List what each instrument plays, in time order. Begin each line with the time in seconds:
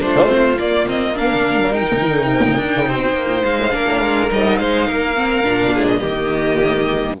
0.00 cello A3, viola D4, violin F4 C5
0.26 viola C4
0.59 viola A#3, cello A#3, violin D5
0.85 viola C4, violin D#5
1.14 viola D4, violin A#4 F5
1.72 cello D#4, viola D#4, violin G5
2.56 cello D4
2.87 cello C4, violin C5
3.14 cello A#3
3.44 cello G#3, violin F5
3.71 cello A#3, viola D4, violin A#4
4.00 cello G#3
4.29 cello G3, viola D#4, violin D#5
4.57 cello G#3, violin C5 F5
4.87 cello A#3, violin A#4
5.15 viola C4
5.43 cello A#2, viola D4
5.73 violin G#4
5.87 violin D#5
5.99 cello D#3, viola A#3, violin G4